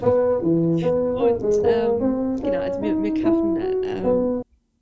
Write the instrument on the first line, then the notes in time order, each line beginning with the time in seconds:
tuba
0.02 B3
0.42 E3
0.82 B3
1.19 A#3
1.42 G#3
1.63 A#3
2.00 C4
2.42 C#4
2.81 D#4
3.23 E4
3.60 F#4
4.03 B3